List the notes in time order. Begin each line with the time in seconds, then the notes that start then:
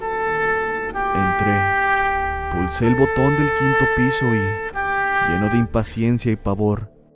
0.00 A4
0.93 G4
2.82 A4
4.74 G4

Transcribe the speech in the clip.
Entré, pulsé el botón del quinto piso y, lleno de impaciencia y pavor,